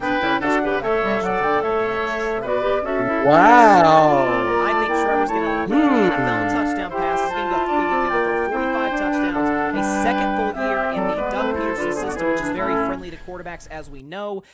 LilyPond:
<<
  \new Staff \with { instrumentName = "flute" } { \time 4/4 \tempo 4 = 148 g''4 fis''4 e''4 fis''8 g''8 | e''2 d''4 e''4 | fis''4 a''2 ais''8 a''8 | g''4 a''8 g''8 f''2~ |
f''4 g''4 a''2 | g''2. fis''4 | g''2 e''4 d''4 | c''4 b'8 c''16 d''16 b'4 a'4 | }
  \new Staff \with { instrumentName = "oboe" } { \time 4/4 b'4 a'8 b'8 cis''4 d''4 | cis''2 b'4 a'4~ | a'2 d''2~ | d''4 cis''4 a'2~ |
a'4 c''2 d''4~ | d''4 c''4. b'8 a'4 | b'2 g'4 a'8 b'8~ | b'8 a'4 gis'16 fis'16 gis'4 e'4 | }
  \new Staff \with { instrumentName = "clarinet" } { \time 4/4 d'8 e'8 fis'8 g'8 a'2~ | a'2 fis'8 g'8 fis'8 e'8 | d'2 f'2 | e'8 d'8 e'4 d'2~ |
d'4 g'4 f'2~ | f'4 e'4 d'2~ | d'2 c'4. b8 | c'8 e'8 f'8 b8 e'8 d'8 cis'4 | }
  \new Staff \with { instrumentName = "bassoon" } { \time 4/4 b8 cis'8 d'4 a8 g8 fis8 d8 | a2 b4 cis'4 | d'2~ d'8 c'8 ais8 a8 | ais4 a4 d'2~ |
d'4 e'4 f'8 e'8 d'8 c'8 | ais4 c'4 d'4 d4 | g2 c'4 fis8 gis8 | a4 d4 e4 a,4 | }
>>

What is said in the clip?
is the third best quarterback in the National Football League, and that is Trevor wow! I think Trevor's going to lead the NFL in Hmm. touchdown passes. He's going to go. To throw 45 touchdowns, a second full year in the Doug Pederson system, which is very friendly to quarterbacks, as we know.